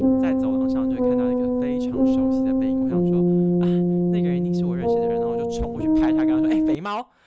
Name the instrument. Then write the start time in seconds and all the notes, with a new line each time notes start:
tuba
0.00 C4
0.96 B3
1.96 C4
2.90 F3
4.81 A#3
5.78 D#4